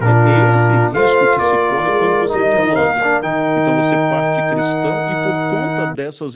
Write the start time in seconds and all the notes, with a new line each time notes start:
0.00 A#2 D4 F4 A#4
0.92 A3 F4 C5 F5
1.38 A#3 A#4 D5
1.86 G#3
2.27 G3 D#4 D#5
2.54 D#3
2.75 A#3 F5
3.03 D4
3.22 D#3 D#4 G5
4.57 F#5